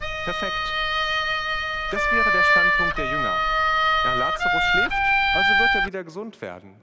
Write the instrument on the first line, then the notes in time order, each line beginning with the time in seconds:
oboe
0.00 D#5
1.95 D5
2.95 D#5
4.39 F5
4.90 G5